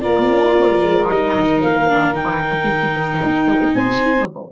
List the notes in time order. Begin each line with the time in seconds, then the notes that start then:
0.00 A#3 F4 A#4 D5
0.82 G#3
1.07 G3 D#4 D#5
1.35 D#3
1.61 A#3 F5
1.88 D4
2.12 D#3 D#4 G5
3.22 D#4
3.74 C4 C5 G#5